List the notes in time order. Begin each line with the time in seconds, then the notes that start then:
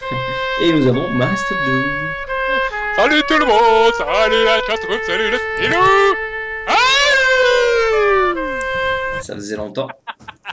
0.01 C5
0.92 C#5
2.27 C5
2.71 G#4
3.17 C#5
3.39 B4
3.50 A#4
4.06 B4
4.72 A4
7.00 C5
7.91 D5
8.35 C5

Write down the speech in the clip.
Et nous avons Master Do. Salut tout le monde, salut la chatroom, salut le stylo Ah Ça faisait longtemps.